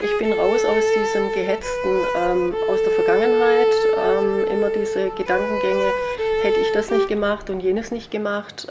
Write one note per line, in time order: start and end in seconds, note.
0.00 0.23 G#4
0.23 1.60 A4
1.61 2.51 B4
2.51 5.25 A4
5.25 6.17 B4
6.17 6.86 A4
6.88 7.11 G4